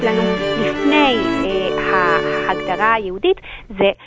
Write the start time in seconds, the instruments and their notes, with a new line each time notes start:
0.00 cello F#3, viola A3, violin A4 D5
0.37 cello D3, viola D4, violin G4
0.57 violin F#4
0.75 cello A3, violin G4 E5
1.09 cello A2, viola C#4, violin E4
1.48 cello D3, viola A3, violin F#4 D5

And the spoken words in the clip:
לנו לפני אה, ההגדרה היהודית זה